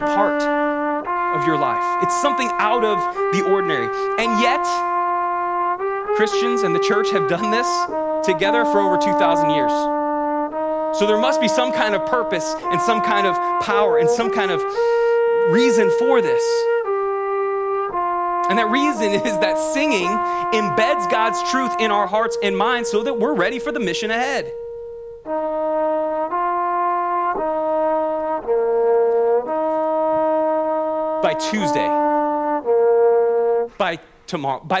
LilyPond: \new Staff \with { instrumentName = "trombone" } { \time 4/4 \tempo 4 = 57 d'4 f'2 g'4 | f'4. g'16 gis'16 g'4 f'8 dis'8 | d'2 dis'2 | f'4 ais8 g'8 ais'2 |
g'4 f'4 dis'4 f'4~ | f'4 ais'2. | dis'4 f'4 dis'4 ais4 | dis'2 d'4 ais4 | }